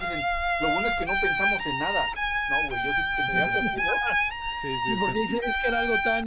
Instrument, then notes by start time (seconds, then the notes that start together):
violin
0.00 F5
1.06 G5
1.59 A#5
2.15 G#5
2.70 G5
3.77 G#5
4.30 A#5
5.41 G5